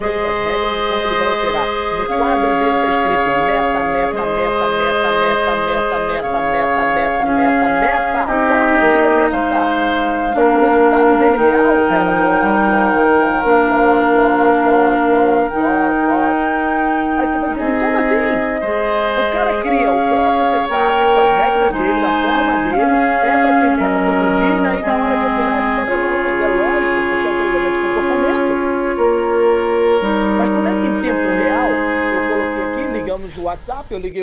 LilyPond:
<<
  \new Staff \with { instrumentName = "flute" } { \time 4/4 \tempo 4 = 58 dis''2 f''2 | dis''2 f''2 | dis''4 f''2 g''4~ | g''4 f''2 g''4~ |
g''4 dis''2 f''4 | g''4 gis''4 f''4 dis''4~ | dis''4 cis''2.~ | cis''2 c''2 | }
  \new Staff \with { instrumentName = "oboe" } { \time 4/4 c''2 cis''2 | c''2 cis''4 gis'4 | g'4 c''4 ais'2~ | ais'1~ |
ais'4 gis'4 c''4 cis''4~ | cis''4 c''4 gis'4 ais'4 | gis'1 | ais'2 gis'2 | }
  \new Staff \with { instrumentName = "clarinet" } { \time 4/4 gis'1~ | gis'2. cis'4 | dis'2 d'4 dis'4~ | dis'4 d'2 dis'4~ |
dis'2 gis'2 | ais'4 dis'4 cis'2 | c'4 f'2.~ | f'4 dis'2. | }
  \new Staff \with { instrumentName = "bassoon" } { \time 4/4 gis2 cis'4 cis4 | gis2 cis4 cis'4 | c'8 ais8 gis4 ais4 dis8 f8 | g8 dis8 ais2 dis'4~ |
dis'4 c'4 gis4 cis'4 | ais4 gis4 cis'4 fis4 | gis4 cis2 cis'4 | ais4 g4 gis2 | }
>>